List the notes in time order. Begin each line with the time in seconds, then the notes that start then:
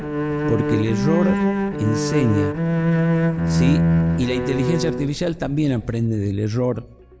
0.00 D3
0.88 G3
1.71 D3
2.55 E3
3.36 E2
4.22 B2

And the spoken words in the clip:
porque el error enseña. ¿Sí? Y la inteligencia artificial también aprende del error,